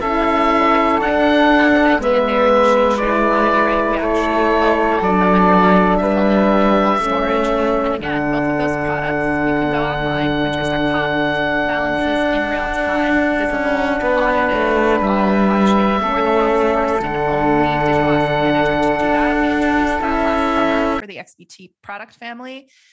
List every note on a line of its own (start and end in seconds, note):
0.00 1.00 C#4
0.00 1.00 E4
0.00 2.01 A4
0.00 1.00 E5
1.00 2.00 D4
1.00 1.98 D4
1.00 2.01 F#5
1.98 3.98 G#3
1.98 3.00 B3
1.98 4.00 B4
1.98 2.97 E5
2.97 5.01 E4
2.97 3.97 D5
3.98 4.98 A3
3.98 6.00 A4
3.98 5.01 C#5
5.01 6.00 F#3
5.01 6.99 D4
5.01 5.97 D5
5.97 7.00 G3
5.97 7.00 B4
5.97 7.97 E5
6.99 8.00 A3
6.99 7.99 C#4
6.99 14.00 A4
8.00 11.99 D3
8.00 16.00 D4
8.00 15.01 F#5
11.99 13.49 D4
13.50 14.00 C#4
14.00 14.51 B3
14.00 16.00 B4
14.53 15.00 A3
15.00 16.00 G3
15.00 17.01 E5
16.00 17.00 A3
16.00 17.00 C#4
16.00 21.00 A4
17.00 19.00 D3
17.00 19.99 D4
17.00 20.01 F#5
19.00 20.00 D4
19.99 21.00 C#4
19.99 20.99 E4
19.99 21.00 E5